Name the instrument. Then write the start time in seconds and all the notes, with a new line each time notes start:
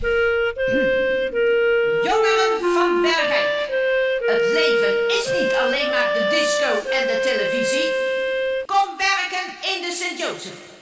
clarinet
0.02 A#4
0.56 C5
1.32 A#4
2.10 A4
2.60 F4
3.17 D5
3.69 C5
4.20 A#4
5.25 C5
5.78 D5
6.84 C5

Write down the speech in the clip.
Jongeren van Bergijk. Het leven is niet alleen maar de disco en de televisie. Kom werken in de Sint-Jozef.